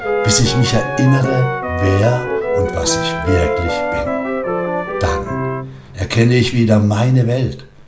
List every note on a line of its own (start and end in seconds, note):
0.00 0.42 G#3
0.00 0.44 G#4
0.00 0.42 B4
0.00 0.40 F5
0.42 0.83 F#3
0.42 0.64 C#4
0.42 0.72 A#4
0.42 0.72 F#5
0.64 1.04 F#4
0.72 0.83 B4
0.72 1.22 G#5
0.83 1.23 C#3
0.83 1.11 C#5
1.05 1.23 F4
1.11 1.21 B4
1.23 1.61 F#3
1.23 2.04 F#4
1.23 1.62 A#4
1.23 1.62 F#5
1.61 2.22 B3
1.61 2.02 B4
1.61 2.02 D#5
2.02 2.24 D#4
2.02 2.42 F#4
2.02 2.40 B4
2.25 2.46 A3
2.25 2.40 C#4
2.40 2.81 B3
2.40 3.23 B4
2.40 2.60 E5
2.47 2.64 G#3
2.64 2.82 F#3
2.64 2.84 F#5
2.82 3.22 E3
2.82 3.66 E4
2.88 3.26 G5
3.23 3.63 A3
3.23 3.65 C5
3.23 4.05 F5
3.64 4.03 B3
3.64 4.05 D4
3.64 4.27 D5
4.03 4.44 C4
4.03 4.24 E4
4.03 4.43 E5
4.24 4.44 G4
4.24 4.86 C5
4.43 4.85 F3
4.43 4.65 A4
4.43 5.23 D5
4.65 4.85 D4
4.86 5.28 G3
4.86 5.05 G4
4.86 5.26 B4
5.05 5.24 F4
5.24 5.69 C3
5.24 5.65 E4
5.24 5.66 G4
5.24 5.66 C5